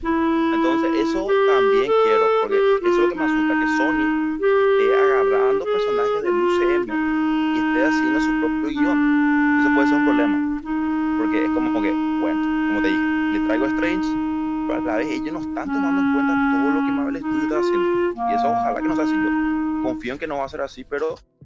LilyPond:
\new Staff \with { instrumentName = "clarinet" } { \time 4/4 \tempo 4 = 96 e'2 g'4 a'4 | g'8 f'8 dis'2 g'4~ | g'4 gis'4 f'4 dis'4~ | dis'2 d'2~ |
d'4 dis'2.~ | dis'1~ | dis'4 cis'2~ cis'8 dis'8 | f'4 ais4 dis'2 | }